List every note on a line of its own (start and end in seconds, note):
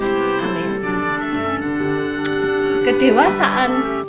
0.00 0.17 C4
0.00 0.79 E4
0.00 0.40 G4
0.00 0.79 C5
0.17 0.37 B3
0.40 0.60 A3
0.40 2.84 A4
0.61 0.81 G3
0.81 1.02 F#3
0.81 1.42 D4
0.81 1.19 D5
1.02 1.21 D3
1.19 1.60 A3
1.19 1.60 E5
1.42 1.60 C#4
1.60 2.42 D3
1.60 3.63 D4
1.60 3.22 F#5
2.44 2.62 D4
2.62 2.82 C#4
2.84 3.04 B3
2.84 3.65 B4
3.04 3.25 A3
3.24 3.63 G3
3.24 4.04 E5
3.63 4.04 A3
3.63 4.04 C#4
3.63 3.83 A4
3.83 4.03 G4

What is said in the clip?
Amin. Kedewasaan